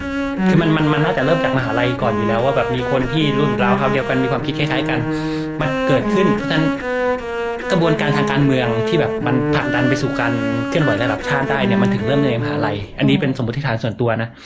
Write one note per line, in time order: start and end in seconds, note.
0.00 0.37 C#4
0.37 0.57 F#3
0.59 0.79 G#3
0.79 1.18 A#3
1.18 1.58 C4
1.59 1.99 C#4
2.00 2.39 G#3
2.39 2.78 A#3
2.78 2.98 B3
3.03 3.19 A#3
3.19 3.59 G#3
3.59 3.78 G3
3.78 3.97 G#3
3.97 4.37 A#3
4.41 5.61 D#3
5.61 6.01 C4
6.01 6.38 G#3
6.38 6.78 C#4
6.81 7.19 B3
7.19 7.59 A#3
7.61 7.81 B3
7.81 7.97 A3
7.97 8.37 G#3
8.43 9.21 A3
9.21 9.61 D3
9.61 10.00 D4
10.00 10.79 C#4
10.79 10.98 D4
10.98 11.18 C#4
11.22 11.42 B3
11.43 11.59 A3
11.59 11.99 G3
12.00 12.38 A3
12.38 12.78 D3